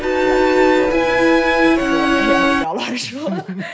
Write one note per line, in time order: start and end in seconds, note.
0.00 0.89 D#4
0.00 0.88 F#4
0.00 1.75 B4
0.00 0.90 A5
0.90 1.79 E4
0.90 2.64 E4
0.90 1.78 G#5
1.75 2.64 C#4
1.75 2.63 C#5
1.75 2.64 F#5